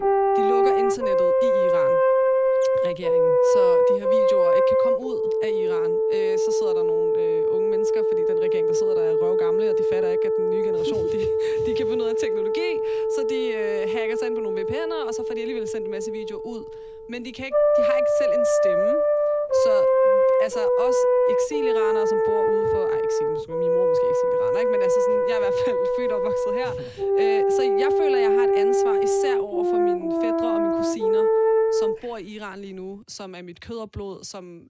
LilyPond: \new Staff \with { instrumentName = "horn" } { \time 4/4 \tempo 4 = 60 g'4 c''2 b'4 | c''4 a'2.~ | a'1~ | a'1~ |
a'4. d''2 c''8~ | c''8 b'4 a'2 b'8~ | b'2. g'4~ | g'4. f'8 e'4 a'4 | }